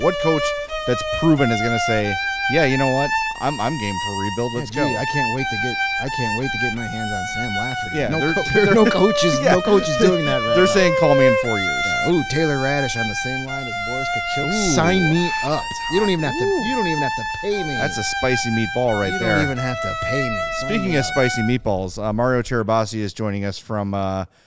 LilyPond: \new Staff \with { instrumentName = "violin" } { \time 4/4 \tempo 4 = 89 d''4 dis''4 f''4 g''4 | a''4 ais''2 a''4 | g''4 a''8 g''8 fis''2 | g''4 d''4 dis''4 d''4 |
c''4 f''4 g''2 | f''2 g''8 a''8 ais''4 | a''2 g''2 | fis''4 e''2 fis''4 | }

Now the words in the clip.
What coach that's proven is going to say, "Yeah, you know what? I'm I'm game for a rebuild. Let's yeah, gee, go." I can't wait to get I can't wait to get my hands on Sam Lafferty. Yeah, no, they're- co- there are no coaches, Yeah. no coaches doing that right They're now. saying, "Call me in four years." Yeah. Ooh, Taylor Raddysh on the same line as Boris Katchouk. Ooh, Sign me up. You don't even have to. You don't even have to pay me. That's a spicy meatball right you there. You don't even have to pay me. Sign Speaking me of up. spicy meatballs, uh, Mario Tirabassi is joining us from uh,